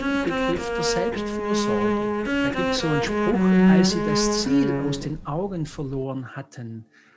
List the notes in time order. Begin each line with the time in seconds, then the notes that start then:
0.00 C#4
0.28 C4
0.57 A#3
1.15 G#3
2.25 C#4
2.54 C4
2.79 A#3
3.07 G#3
3.34 F#3
3.89 G#3
4.45 C#3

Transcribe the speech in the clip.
Begriff der Selbstfürsorge. Da gibt es so einen Spruch, als sie das Ziel aus den Augen verloren hatten,